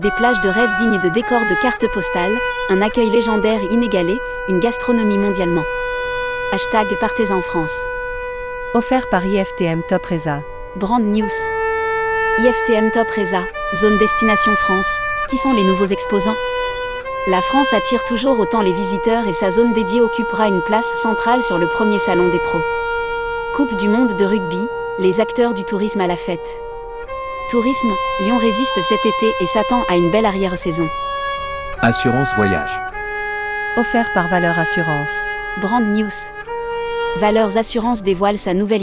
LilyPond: \new Staff \with { instrumentName = "oboe" } { \time 4/4 \tempo 4 = 51 fis'4 gis'8 b'4 ais'8 b'4~ | b'1~ | b'4. a'2 d''8~ | d''4 c''8 b'4 c''4 ais'8~ |
ais'1~ | ais'2. c''4~ | c''2 cis''4 fis'4 | gis'2. ais'4 | }